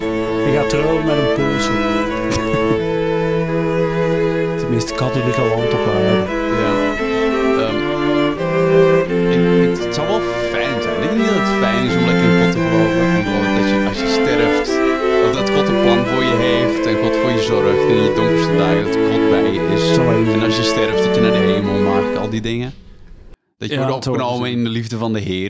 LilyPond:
<<
  \new Staff \with { instrumentName = "violin" } { \time 4/4 \tempo 4 = 86 cis''4. d''8 e''4 cis''4 | b'2. cis''4 | d''4 e''2 d''4 | c''4 a'4 d''2 |
e''4 f''4 g''2 | f''4 e''4 d''4 e''8 d''8 | c''4 b'2 a'4 | b'4 cis''4 d''4 b'4 | }
  \new Staff \with { instrumentName = "violin" } { \time 4/4 a'2 b'4. a'8~ | a'4 gis'2 a'4~ | a'4 b'4 a'8 g'8 f'4 | g'4 f'2. |
g'4 a'4 c''4 b'4 | a'4 g'8 a'8 b'2~ | b'8 a'4. gis'4 e'4 | gis'4 a'2 gis'4 | }
  \new Staff \with { instrumentName = "viola" } { \time 4/4 e'1~ | e'1 | fis'4 e'8 d'8 c'4 d'4 | g4 c'4 ais2~ |
ais4 c'4 e'4 d'4 | c'8 d'8 e'8 fis'8 g'8 f'8 e'4~ | e'4 fis'4 e'8 d'8 cis'4 | e'2 a4 b4 | }
  \new Staff \with { instrumentName = "cello" } { \time 4/4 a,4 a4 gis,4 a,4 | e2. a4 | gis8 fis8 gis4 a4 d4 | e4 f4 ais,4 ais8 a8 |
g4 f4 e8 f8 g4 | a8 b8 c'4 g4 gis4 | a4 d4 e4 a,4 | e4 a4 fis4 gis4 | }
>>